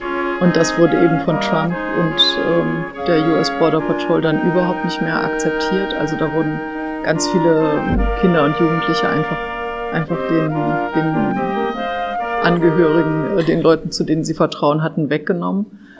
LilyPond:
<<
  \new Staff \with { instrumentName = "flute" } { \time 4/4 \tempo 4 = 143 cis''4 dis''4 f''4 dis''4 | c''4 cis''2 f''4~ | f''4 gis''4 g''2~ | g''1~ |
g''8. gis''16 ais''4 a''8 g''8 f''4~ | f''1 | dis''4 f''4 g''2 | f''2 dis''2 | }
  \new Staff \with { instrumentName = "oboe" } { \time 4/4 gis'2. ais'4 | gis'2. cis''4~ | cis''4 ais'2.~ | ais'1~ |
ais'2 c''4 d''4~ | d''1 | c''4 ais'2 dis''4~ | dis''4 d''4 ais'2 | }
  \new Staff \with { instrumentName = "clarinet" } { \time 4/4 f'4 dis'4 cis'4 ais4 | dis'4 f'2 gis'4~ | gis'4 f'4 dis'2~ | dis'1~ |
dis'4 f'4 dis'4 ais'4~ | ais'1 | g'4 f'4 dis'8 f'8 g'4 | c''4 ais'8 gis'8 g'2 | }
  \new Staff \with { instrumentName = "bassoon" } { \time 4/4 cis'4 c'4 cis'4 g4 | gis4 cis2 cis'4~ | cis'4 d'4 dis'2 | dis1 |
dis'4 d'4 c'4 ais4~ | ais1 | c'4 d'4 dis'8 d'8 c'8 ais8 | gis4 ais4 dis2 | }
>>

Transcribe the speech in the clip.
Und das wurde eben von Trump und ähm, der US Border Patrol dann überhaupt nicht mehr akzeptiert. Also da wurden ganz viele Kinder und Jugendliche einfach, einfach den, den Angehörigen, äh, den Leuten, zu denen sie Vertrauen hatten, weggenommen.